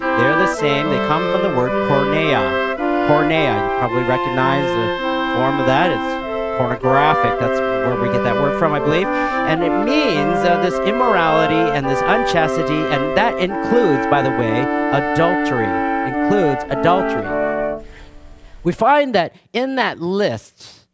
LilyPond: <<
  \new Staff \with { instrumentName = "flute" } { \time 4/4 \tempo 4 = 108 c''8 d''8 e''4 d''2 | e''4 f''4 g''4 a''4~ | a''4 g''2~ g''16 e''8.~ | e''16 f''4 e''4 d''4.~ d''16~ |
d''16 g''4 f''8 e''8 f''4 e''8.~ | e''16 f''4 g''4 e''4.~ e''16~ | e''16 g''4.~ g''16 fis''2 | g''4 fis''4 e''4 d''4 | }
  \new Staff \with { instrumentName = "oboe" } { \time 4/4 g'4 c''2 b'4 | c''4 b'4 c''2~ | c''1~ | c''16 d''4 c''4 b'4. c''16~ |
c''16 d''4 a'8 c''4 b'8 c''8.~ | c''4~ c''16 d''4 c''4.~ c''16~ | c''16 a'2.~ a'8.~ | a'2~ a'8 g'8 fis'4 | }
  \new Staff \with { instrumentName = "clarinet" } { \time 4/4 e'4 a'2 g'4~ | g'4 f'4 g'4 f'4~ | f'4 e'2~ e'16 a'8.~ | a'16 g'2.~ g'8.~ |
g'16 d'8 e'8 f'8 a'8 g'4.~ g'16~ | g'16 a'4 g'2~ g'8.~ | g'16 e'2~ e'8. d'4 | e'4 d'4 cis'4 a4 | }
  \new Staff \with { instrumentName = "bassoon" } { \time 4/4 c'8 b8 a8 g8 f4 g4 | c'4 d'4 e'4 f'4 | f4 c'2.~ | c'16 b4 c'4 g4. a16~ |
a16 b8 c'8 d'4 g4 c'8 b16~ | b16 a4 b4 c'4.~ c'16~ | c'16 cis'4.~ cis'16 d'2 | cis'4 d'4 a4 d4 | }
>>